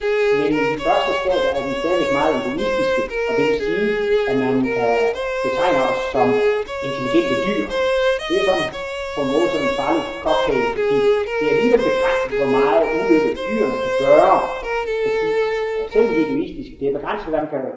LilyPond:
\new Staff \with { instrumentName = "violin" } { \time 4/4 \tempo 4 = 117 gis'4 ais'8 cis''4 c''8 cis''4~ | cis''4 c''4 ais'4 gis'4~ | gis'4 ais'4 c''2 | gis'4 cis''2 c''4 |
dis''4 cis''2. | c''8 ais'8 gis'4 ais'4 c''4 | gis'4 ais'4 c''2~ | c''8 ais'8 a'2 ais'4 | }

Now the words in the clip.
Men i de første stadier er vi stadigvæk meget egoistiske, og det vil sige, at man kan betegne os som intelligente dyr. Og det er jo sådan på en måde sådan en farlig cocktail, fordi det er alligevel begrænset, hvor meget ulykke dyrene kan gøre, fordi øh, selvom de er egoistiske, det er begrænset, hvad man kan